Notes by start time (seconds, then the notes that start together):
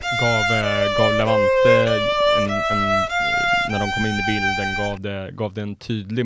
0.02 F5
0.62 D5
1.25 C5
1.86 D5
2.48 E5
3.09 F5
3.69 G5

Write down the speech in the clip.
Gav, eh, gav Levante en, en, eh, när de kom in i bilden, gav det, gav det en tydlig